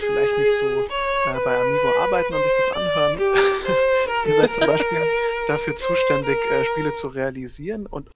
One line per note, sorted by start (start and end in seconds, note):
0.00 0.88 G#4
0.90 1.33 C#5
1.33 2.31 B4
2.31 2.73 C5
2.73 3.17 D5
3.17 3.61 G4
3.64 4.06 C5
4.06 4.25 A#4
4.25 4.46 A4
4.46 5.78 A#4
5.80 6.22 C5
6.22 7.09 A#4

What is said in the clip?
vielleicht nicht so äh, bei Amigo arbeiten und sich das anhören, ihr seid zum Beispiel dafür zuständig, äh, Spiele zu realisieren und